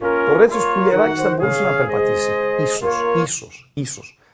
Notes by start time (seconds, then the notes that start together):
0.00 A#3 C#4 F4 A#4
0.48 F4 A#4 C#5
0.90 D#3 F#4 F#5
1.17 C5
1.39 C#3 G#4 C#5 F5
1.87 G#3 C5 D#5
2.81 A#3 F4 A#4 C#5